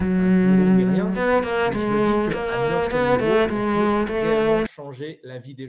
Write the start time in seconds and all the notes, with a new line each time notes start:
0.00 F#3
1.15 B3
1.43 A#3
1.73 G#3
2.33 A#3
2.90 B3
3.19 A3
3.49 G#3
4.08 A3